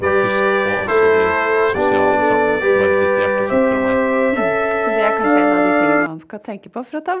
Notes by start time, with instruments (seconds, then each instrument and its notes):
0.00 tuba G3, trombone G4, horn B4, trumpet D5
0.87 tuba A3, trombone E4, horn A4, trumpet C5
1.73 tuba B3, trombone D4, horn G4, trumpet D5
2.18 horn A4
2.60 tuba G3, trombone G4, horn B4
3.49 tuba C4, horn C5, trumpet E5
4.35 tuba C#4, trombone A4, horn E5
5.22 tuba D4, horn D5, trumpet F5